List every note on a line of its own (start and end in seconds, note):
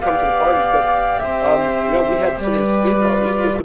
0.00 1.20 B3
0.00 3.00 G4
0.00 1.21 D5
0.00 1.19 F5
1.19 2.37 C4
1.19 2.43 C5
1.19 2.39 E5
2.37 3.57 G3
2.37 3.60 B4
2.37 3.60 D5
3.00 3.60 F4